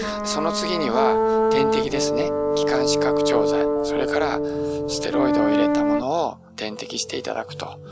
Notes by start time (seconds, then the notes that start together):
0.00 G#3
0.91 A3
1.89 D3
5.10 D4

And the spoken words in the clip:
その次には、点滴ですね。気管支拡張剤。それから、ステロイドを入れたものを点滴していただくと。